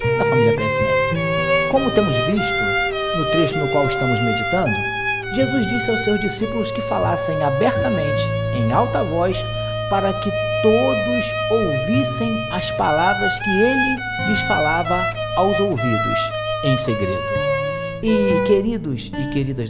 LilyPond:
\new Staff \with { instrumentName = "violin" } { \time 4/4 \tempo 4 = 103 ais'4 c''4 cis''4 dis''4 | f''4 dis''4 f''2 | gis''4 fis''2 cis''4~ | cis''1 |
dis''1~ | dis''2 fis''4 gis''4 | fis''4. e''8 dis''4 e''4 | dis''4 cis''2 b'4 | }